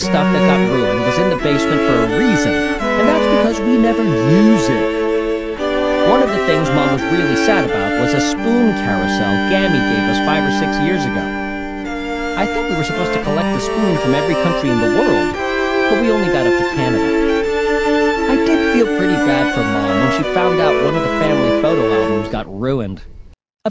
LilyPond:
<<
  \new Staff \with { instrumentName = "violin" } { \time 4/4 \tempo 4 = 86 cis''4 d''4 e''4 fis''4 | e''8 d''8 cis''2. | d''4 e''8 f''8 g''4 f''4 | g''1~ |
g''4 f''2 ais''4~ | ais''4 a''4 g''4 a''4~ | a''8. g''16 a''4. g''8 fis''4~ | fis''8 e''8 d''4 e''8 d''8 cis''4 | }
  \new Staff \with { instrumentName = "violin" } { \time 4/4 ais'4 b'4 a'2 | b'4 a'2. | g'2 a'2 | ais'1~ |
ais'2~ ais'8 c''8 d''4~ | d''2 c''2 | a'2.~ a'8 b'8 | cis''4 b'2 a'4 | }
  \new Staff \with { instrumentName = "viola" } { \time 4/4 fis'2 e'4 d'8. cis'16 | b4 e'2. | d'4 c'8 d'8 e'4 d'4~ | d'1~ |
d'2. g'4~ | g'4 f'4 g'4 f'4 | e'4 d'4 e'4 d'4 | cis'4 fis'4 e'2 | }
  \new Staff \with { instrumentName = "cello" } { \time 4/4 fis4 b4 cis'4 d'4 | gis4 a2. | b4 c'4 cis'4 d'4 | g1~ |
g4 ais4. a8 g8 a8 | ais8 c'8 d'4 e'4 f'4 | cis'4 d'4 cis'4 d'4 | ais4 b8 a8 gis4 a4 | }
>>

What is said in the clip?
stuff that got ruined was in the basement for a reason, and that's because we never use it. One of the things Mom was really sad about was a spoon carousel Gammy gave us five or six years ago. I think we were supposed to collect a spoon from every country in the world, but we only got up to Canada. I did feel pretty bad for Mom when she found out one of the family photo albums got ruined. A